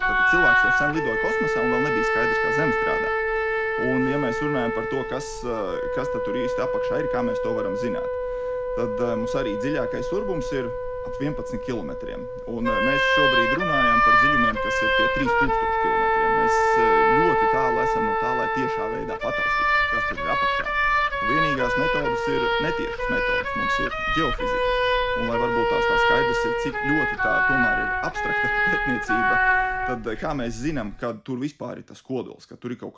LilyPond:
\new Staff \with { instrumentName = "oboe" } { \time 4/4 \tempo 4 = 64 fis'4 a'2.~ | a'2 b'2~ | b'1~ | b'4. c''4 d''4 c''8~ |
c''16 ais'16 a'2.~ a'8~ | a'8 d''4 cis''8 d''8 cis''8 b'8 ais'8~ | ais'8 b'8 cis''8 dis''8 b'4 ais'4~ | ais'8 gis'8 fis'4 gis'4 fis'4 | }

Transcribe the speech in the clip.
Tātad cilvēks jau sen lidoja kosmosā un vēl nebija skaidrs, kā Zeme strādā. Un, ja mēs runājam par to, kas, kas tur īsti apakšā ir, kā mēs to varam zināt, tad mums arī dziļākais urbums ir ap 11 km. Un eh, mēs šobrīd runājam par dziļumiem, kas ir pie 3000 km. Mēs eh, ļoti tālu esam no tā, lai tiešā veidā pataustītu, kas tur ir apakšā. Un vienīgās metodes ir netiešas metodes, mums ir geofizika. Un, lai varbūt tās tā skaidrs ir, cik ļoti tā tomēr ir abstrakta pētniecība, tad eh, kā mēs zinām, ka tur vispār ir tas kodols, ka tur ir kaut